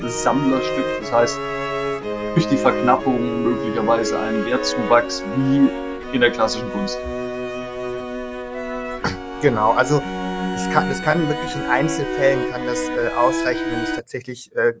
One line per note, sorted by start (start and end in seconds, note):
0.00 1.00 D#3
0.00 1.01 F#4
0.00 0.52 A#4
0.00 1.00 D#5
0.52 1.01 C5
1.00 2.00 C#3
1.00 2.49 G#4
1.00 2.01 C#5
1.00 2.01 E5
2.02 3.00 G#2
2.02 2.99 C5
2.02 2.98 D#5
2.49 2.99 F#4
2.98 4.00 C#3
2.98 4.49 E4
2.98 4.99 G#4
2.98 5.98 C#5
4.02 4.50 C#4
4.49 5.00 B3
4.49 4.99 D#4
4.99 6.00 A#3
4.99 5.99 C#4
4.99 9.99 F#4
6.02 9.00 B3
6.02 7.03 B3
6.02 8.52 D#5
7.03 8.00 B2
8.00 9.00 B3
8.52 9.02 E5
9.00 10.02 A#3
9.00 11.00 C#4
9.00 13.00 F#5
9.99 11.00 F#3
9.99 10.99 A#4
11.00 11.50 B3
11.00 11.52 D#4
11.00 13.99 B4
11.52 12.00 C#4
11.52 12.02 E4
12.00 12.49 D#4
12.00 12.51 F#4
12.49 12.99 B3
12.49 12.99 D#4
12.99 13.99 E4
12.99 13.50 E4
12.99 13.50 G#5
13.50 13.99 D#4
13.50 13.99 F#5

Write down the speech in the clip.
Sammlerstück, das heißt durch die Verknappung möglicherweise einen Wertzuwachs wie in der klassischen Kunst. Genau, also das kann, das kann wirklich in Einzelfällen kann das äh, ausreichen, wenn es tatsächlich äh,